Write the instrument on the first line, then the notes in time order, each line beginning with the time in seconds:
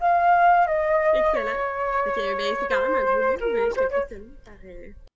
flute
0.00 F5
0.67 D#5
1.35 C#5
2.69 C5
3.40 A#4
3.76 C5
3.90 C#5